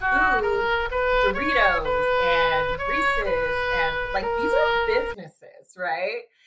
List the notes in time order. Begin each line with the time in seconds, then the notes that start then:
0.00 F#4
0.42 A#4
0.91 B4
1.33 C#5
1.84 B4
2.78 C#5
3.25 B4
4.21 A#4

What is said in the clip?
Food Doritos and Reese's and like these are businesses, right?